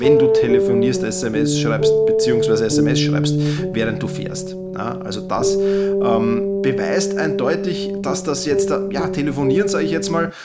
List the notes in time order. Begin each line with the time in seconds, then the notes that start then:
0.02 A3
0.48 G3
0.91 F#3
1.32 D3
1.79 A3
2.69 D3
3.57 F#3
5.37 G3
8.04 F#3
8.50 G3
8.96 F#3
9.41 G3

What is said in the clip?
wenn du telefonierst, SMS schreibst bzw. SMS schreibst, während du fährst. Ja, also das ähm, beweist eindeutig, dass das jetzt, ja, telefonieren, sage ich jetzt mal,